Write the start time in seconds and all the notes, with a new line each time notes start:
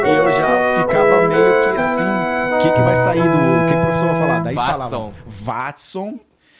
0.00 A#3 F#4 C#5 F#5
0.26 E5
0.43 B3 B4 D#5
0.87 G#3 E4 E5
1.31 A3 C5 F#5
1.76 B3 B4 G5
1.96 F#5
2.50 D#4
2.76 B2
3.15 E3 E4 G#5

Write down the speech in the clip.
E eu já ficava meio que assim, o que, que vai sair do. O que, que o professor vai falar? Daí Watson. falava Watson,